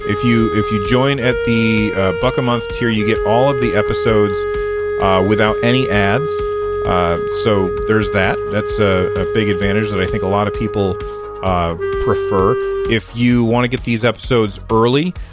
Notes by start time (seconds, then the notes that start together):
0.00 G#4
1.18 A#4
2.96 G#4
11.78 G4